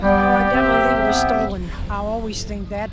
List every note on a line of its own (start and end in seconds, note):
0.00 0.50 G3
0.00 0.51 B3
0.00 1.52 G4
0.00 0.53 D5
0.51 1.52 C3
0.51 1.01 C4
0.51 1.53 E5
1.01 1.51 B3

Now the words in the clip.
Oh, I definitely think it was stolen. I always think that.